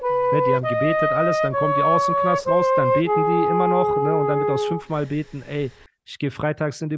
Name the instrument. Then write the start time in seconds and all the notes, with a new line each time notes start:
saxophone
0.00 B4
0.62 D#5
1.50 C#5
2.44 C5
3.03 G#4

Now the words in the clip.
Ne, die haben gebetet, alles, dann kommen die aus dem Knast raus, dann beten die immer noch, ne, und dann wird aus fünfmal beten, ey, ich gehe freitags in die